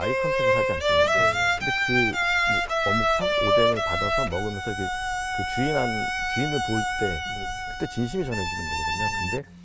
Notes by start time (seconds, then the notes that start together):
0.00 C5
0.80 D5
1.07 E5
1.32 F5
1.60 G5
2.13 F5
2.69 E5
3.20 D5
3.76 E5
4.31 F#5
8.31 A5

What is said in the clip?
아이 컨택을 하지 않습니까? 네. 근데 그뭐 어묵탕 오뎅을 받아서 먹으면서 이렇게 그 주인한 주인을 볼때 그렇죠. 그때 진심이 전해지는 거거든요. 음. 근데